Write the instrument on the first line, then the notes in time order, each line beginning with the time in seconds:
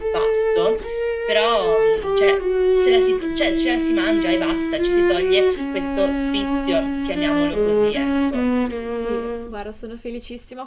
viola
0.00 A4
0.83 A#4
1.60 A4
2.03 G4
2.39 F#4
3.20 E4
4.78 F4
5.15 F#4
5.56 C#4
7.14 D4
7.53 G#3
7.94 C#4
8.33 B3
8.71 A#3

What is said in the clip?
vasto, però, mh, cioè, se la si, cioè, ce la si mangia e basta, ci si toglie questo sfizio, chiamiamolo così, ecco. Sì, guarda, sono felicissima